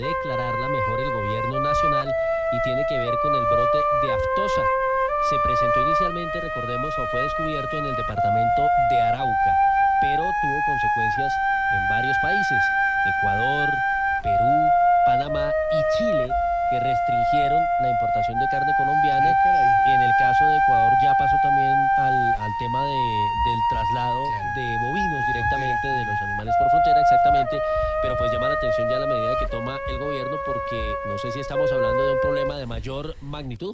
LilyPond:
\new Staff \with { instrumentName = "flute" } { \time 4/4 \tempo 4 = 59 c''4. d''8 e''4 d''4 | c''4 d''4 dis''2 | f''4 g''4 gis''4 g''4~ | g''2 f''4 dis''4 |
f''2 g''2~ | g''2 ais''2 | gis''2 f''4 dis''4~ | dis''4 cis''2 c''4 | }